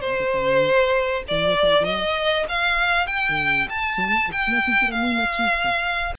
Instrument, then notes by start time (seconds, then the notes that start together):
violin
0.00 C5
1.27 D5
1.84 D#5
2.48 F5
3.06 G5
3.69 A5
4.32 G5
4.91 F5